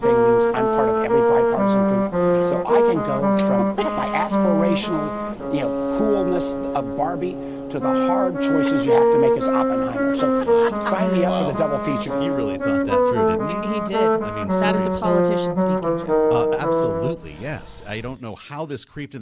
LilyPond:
\new Staff \with { instrumentName = "bassoon" } { \time 4/4 \tempo 4 = 112 ais4 a4 ais4 g4 | f4 ais8 gis8 g4 gis4 | g4 gis4 cis2~ | cis2~ cis8 c'4 cis'8~ |
cis'8 ais4 c'4 cis'8 c'8 ais8 | gis8 fis4 gis4 cis4 cis'8 | b8 a8 gis4 a8 gis8 fis4 | f4 fis8 e8 dis4 e4 | }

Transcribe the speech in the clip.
thing means I'm part of every bipartisan group. So I can go from my aspirational, you know, coolness of Barbie to the hard choices you have to make as Oppenheimer. So s- sign me up for the double feature. He really thought that through, didn't he? He did. I mean, that is a politician speaking, Joe. Uh, absolutely, yes. I don't know how this creeped in.